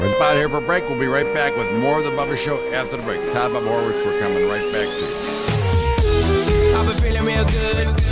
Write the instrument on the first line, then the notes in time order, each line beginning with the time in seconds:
violin
0.00 C5
0.44 A#4
3.03 G#4
5.61 A#4
6.03 G#4
6.26 G4
6.46 G#4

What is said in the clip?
right about here for a break. We'll be right back with more of the Bubba Show after the break. Todd Bubba Horwitz, we're coming right back to you. I've been feeling real good.